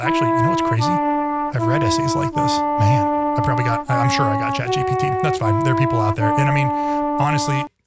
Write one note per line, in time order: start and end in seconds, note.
0.02 0.76 E4
0.76 1.53 D4
1.55 2.30 E4
2.30 3.84 D4
3.84 4.61 C#4
4.62 5.38 F#4
5.38 6.15 E4
6.15 7.67 D4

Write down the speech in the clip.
Actually, you know what's crazy? I've read essays like this. Man, I probably got, I'm sure I got Chat GPT. That's fine. There are people out there. And I mean, honestly,